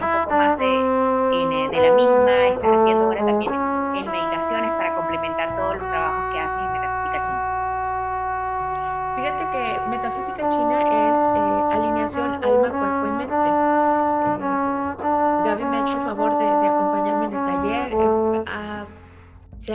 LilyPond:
\new Staff \with { instrumentName = "trombone" } { \time 4/4 \tempo 4 = 104 e'8 d'8 c'2 b4~ | b8 a4 gis8 cis'4 e'4~ | e'2 fis'2~ | fis'1~ |
fis'2 d'2~ | d'4 cis'8 b8 cis'4 d'4~ | d'4 cis'4 d'4 cis'4 | d'2 cis'4 a4 | }